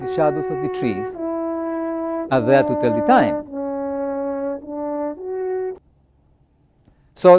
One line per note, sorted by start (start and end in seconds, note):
0.00 1.13 F#4
1.13 2.29 E4
2.32 3.45 D4
3.45 4.60 C#4
4.62 5.17 D4
5.17 5.74 F#4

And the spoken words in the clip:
the shadows of the trees are there to tell the time. So